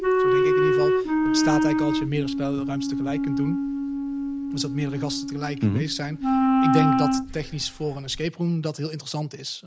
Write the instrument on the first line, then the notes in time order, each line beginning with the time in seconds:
clarinet
0.00 F#4
1.03 D#4
2.07 C#4
6.21 C4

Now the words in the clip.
Zo denk ik in ieder geval. Het bestaat eigenlijk al dat je meerdere spelruimtes tegelijk kunt doen. Dus dat meerdere gasten tegelijk Mhm. bezig zijn. Ik denk dat technisch voor een escape room dat heel interessant is.